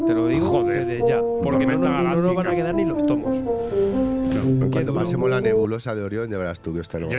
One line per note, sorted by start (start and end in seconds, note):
0.00 0.48 E4
0.48 0.97 F4
0.99 1.48 A#3
1.50 1.96 C4
1.96 2.45 F3
2.46 2.71 F4
2.71 2.94 E4
2.94 3.19 D4
3.25 3.45 C4
3.45 3.70 A#3
3.70 3.92 G3
3.92 4.41 C4
4.42 4.91 C3
4.94 5.18 F3
5.18 5.42 G3
5.42 5.65 A3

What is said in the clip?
te lo digo Joder. desde ya. Porque no, no nos van a quedar ni los tomos. En qué cuanto pasemos la nebulosa de Orión, ya verás tú que esto no Yo